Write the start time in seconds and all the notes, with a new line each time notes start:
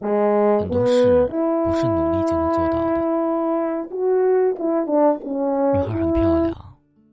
0.01 G#3
0.69 B3
1.29 E4
3.90 F#4
4.59 E4
4.86 D4
5.24 C#4
5.90 E4